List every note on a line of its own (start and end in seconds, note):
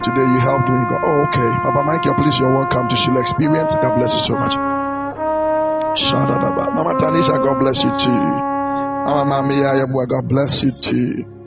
0.00 3.41 F4
3.42 4.28 D#4
4.29 5.15 C#4
5.15 6.00 D#4
6.00 6.85 C#4
6.88 7.73 C4
7.73 9.85 C#4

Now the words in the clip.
Today you helped me. Go, oh, okay. Papa Michael, please, you're welcome to Shiloh Experience. God bless you so much. Mama Tanisha, God bless you too. Mama Mami Yayabua, God bless you too.